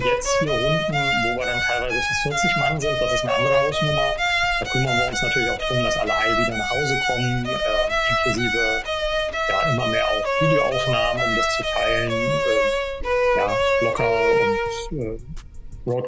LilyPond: \new Staff \with { instrumentName = "violin" } { \time 4/4 \tempo 4 = 129 b'8 cis''8 dis''4 f''4 fis''4 | gis''4 f''4 dis''4 cis''4 | dis''4 f''4 fis''8 f''8 fis''4 | dis''4 e''4 fis''2 |
dis''4 e''4 fis''4 dis''4 | e''4 dis''4 cis''4 dis''4 | e''4 dis''4 cis''2 | b'4 cis''4 ais'2 | }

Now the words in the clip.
jetzt hier Runden, wo wir dann teilweise fast 40 Mann sind. Das ist eine andere Hausnummer. Da kümmern wir uns natürlich auch drum, dass alle heil wieder nach Hause kommen, ähm, inklusive ja immer mehr auch Videoaufnahmen, um das zu teilen. Ähm, ja, Blocker und äh, Road